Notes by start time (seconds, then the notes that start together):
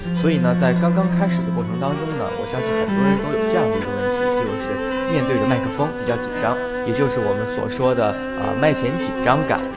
0.04 F3
1.93 A#3
2.56 A3
2.87 G3
3.17 A3
3.84 B3
4.47 C4
5.74 B3
7.82 C4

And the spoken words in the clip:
所以呢，在刚刚开始的过程当中呢，我相信很多人都有这样的一个问题，就是面对着麦克风比较紧张，也就是我们所说的啊麦前紧张感。